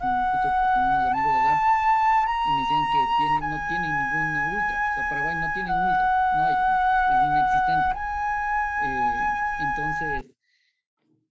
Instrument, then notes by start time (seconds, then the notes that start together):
flute
0.00 F#5
1.13 A5
2.25 A#5
3.40 G#5
5.67 F#5
7.93 G#5